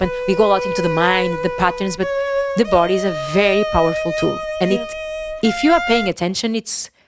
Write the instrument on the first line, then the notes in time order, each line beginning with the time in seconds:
violin
0.00 B4
2.00 C#5
2.64 D#5
5.42 F5